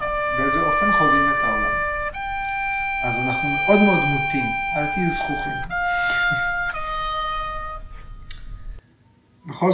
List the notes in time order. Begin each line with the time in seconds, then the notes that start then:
0.00 D5
2.13 G5
5.70 F5
6.73 D#5